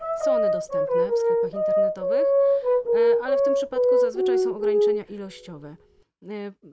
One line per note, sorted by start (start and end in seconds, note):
0.00 0.20 E5
0.20 0.64 D#5
0.69 0.88 C#5
0.88 1.08 B4
1.08 1.52 A#4
1.53 1.96 D#5
1.98 2.62 C#5
2.62 2.84 B4
2.85 3.25 A#4
3.25 3.68 C#5
3.72 4.14 B4
4.14 4.57 F#4
4.59 5.02 G#4